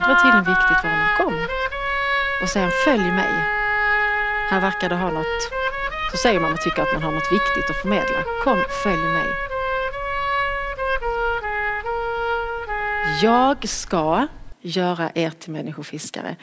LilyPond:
\new Staff \with { instrumentName = "oboe" } { \time 4/4 \tempo 4 = 142 f'4 fis'4 gis'4 ais'8 c''8 | cis''2 c''4 gis'4~ | gis'1 | ais'4 c''8 cis''8 dis''8 c''8 cis''8 dis''8 |
c''8 cis''2 c''4 ais'8 | c''8 cis''2 c''4 cis''8~ | cis''4. c''8 ais'4 gis'4 | ais'2 gis'2 | }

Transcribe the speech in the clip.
Det var tydligen viktigt för honom. Kom. Och säger följ mig. han verkade ha något, så säger man man tycker att man har något viktigt att förmedla. Kom, följ mig. Jag ska göra er till människofiskare.